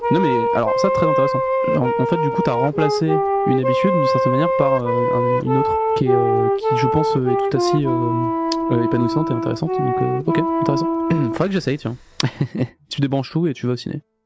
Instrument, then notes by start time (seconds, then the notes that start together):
saxophone
0.00 A#4
0.64 C5
1.80 A#4
2.72 G#4
3.03 G4
3.61 C5
4.83 B4
5.44 A4
6.02 G4
6.59 A4
7.22 G4
7.51 F4
7.80 E4
9.62 F#4
10.22 E4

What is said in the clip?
Non mais alors ça très intéressant. En, fait du coup t'as remplacé une habitude d'une certaine manière par un- une autre qui est qui je pense est tout euh, épanouissante et intéressante. Donc ok intéressant. Faudrait que j'essaye tiens. Tu débranches tout et tu vas au ciné